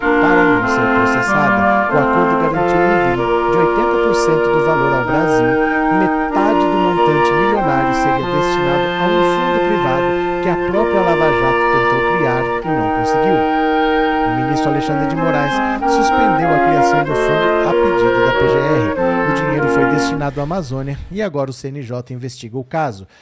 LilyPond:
<<
  \new Staff \with { instrumentName = "flute" } { \time 4/4 \tempo 4 = 95 ais'4 c''4 d''4 c''4 | f''4 d''2. | g''2 ais''2 | g''4 a''2.~ |
a''4 ais''2. | g''1 | gis''4 g''4 f''4 dis''4 | cis''8 c''8 cis''4 c''4 ais'4 | }
  \new Staff \with { instrumentName = "oboe" } { \time 4/4 f'1 | a'4 ais'2.~ | ais'2. d''4 | c''1~ |
c''4 d''2. | ais'1 | c''4 ais'4 gis'8 ais'8 c''4 | ais'2 a'4 f'4 | }
  \new Staff \with { instrumentName = "clarinet" } { \time 4/4 d'4 c'4 ais4 c'4 | f'1 | dis'2 f'2 | e'4 f'2.~ |
f'1 | dis'1~ | dis'8 c'8 cis'8 dis'8 f'4 fis'8 f'8~ | f'4 fis'8 dis'8 c'8 cis'16 dis'16 cis'4 | }
  \new Staff \with { instrumentName = "bassoon" } { \time 4/4 ais4 a4 g4 a4 | f4 ais2. | dis4 dis'4 d'4 ais4 | c'4 f2.~ |
f4 ais2. | dis2. dis'8 cis'8 | c'8 gis8 ais8 c'8 cis'4 a4 | ais4 dis4 f4 ais,4 | }
>>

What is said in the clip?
para não ser processada. O acordo garantiu o envio de 80% do valor ao Brasil, metade do montante milionário seria destinado a um fundo privado que a própria Lava Jato tentou criar e não conseguiu. O ministro Alexandre de Moraes suspendeu a criação do fundo a pedido da PGR. O dinheiro foi destinado à Amazônia e agora o CNJ investiga o caso.